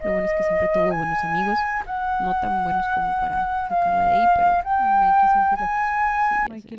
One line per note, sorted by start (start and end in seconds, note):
0.00 0.90 D#5
0.90 1.83 G#5
1.85 3.69 F#5
3.69 4.62 F5
4.63 5.56 G5
5.56 6.47 G#5